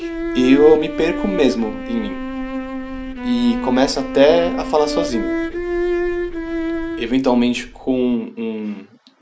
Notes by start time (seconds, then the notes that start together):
0.00 E4
0.79 D4
1.59 C4
3.15 B3
3.96 C4
4.77 D4
5.11 E4
5.52 F4
6.32 E4